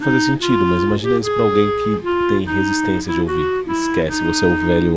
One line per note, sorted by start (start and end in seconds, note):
0.00 0.38 D#4
0.39 1.00 F4
1.01 1.21 G4
1.21 2.01 G#4
2.01 2.42 F4
2.43 3.04 D#4
3.04 3.25 E4
3.25 3.64 F#4
3.64 4.05 E4
4.06 4.96 D#4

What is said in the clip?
fazer sentido, mas imagina isso pra alguém que tem resistência de ouvir. Esquece, você é o velho